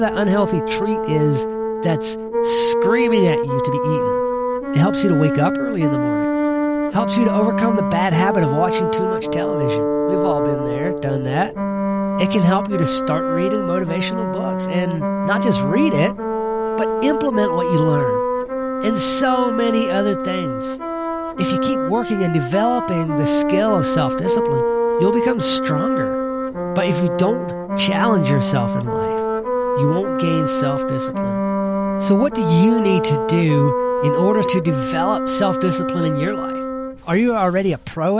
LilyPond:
\new Staff \with { instrumentName = "bassoon" } { \time 4/4 \tempo 4 = 52 a2 ais4 b4 | cis'4 d'4 g4 a4 | d2 g4 c'4 | fis4 g4 a4 b4 |
c'2 e'8 c'8 f'8 e'8 | d'8 c'8 ais4 c'4 f4 | g4 a8 b8 c'4 g4 | a4 b4 c'2 | }